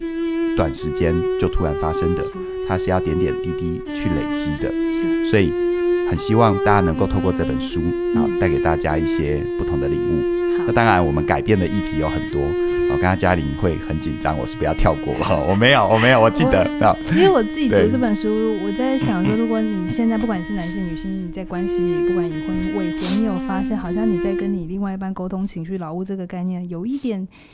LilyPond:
\new Staff \with { instrumentName = "viola" } { \time 4/4 \tempo 4 = 78 e'4 fis'4 g'4 fis'4~ | fis'4 d'4 e'4 f'4 | g'4 c'4 f'4. e'8 | f'2. dis'4 |
f'4 dis'2.~ | dis'4 d'4 dis'2~ | dis'1 | f'4 dis'4 c'4 f'4 | }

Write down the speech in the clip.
短时间就突然发生的，它是要点点滴滴去累积的。是，所以。很希望大家能够透过这本书，然后带给大家一些不同的领悟。好，那当然我们改变的议题有很多。好，刚刚嘉玲会很紧张，我是不要跳过哈。我没有， 我没有，我记得啊。因为我自己读这本书，我在想说，如果你现在不管你是男性女性，你在关系里，不管已婚未婚，你有发现好像你在跟你另外一半沟通情绪劳务这个概念有一点。